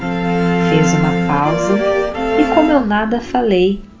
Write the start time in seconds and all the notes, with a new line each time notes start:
0.00 F3 C4 A4 F5
1.42 A#3 F4 D5
1.78 G4
2.12 A3 C4 A4 F5